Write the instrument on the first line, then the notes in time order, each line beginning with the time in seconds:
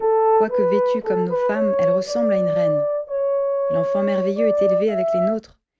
horn
0.00 A4
0.49 B4
1.03 A4
1.29 B4
1.53 C#5
2.07 D5
3.07 C#5
4.35 D5
4.87 E5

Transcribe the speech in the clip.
Quoique vêtue comme nos femmes, elle ressemble à une reine. L'enfant merveilleux est élevé avec les nôtres,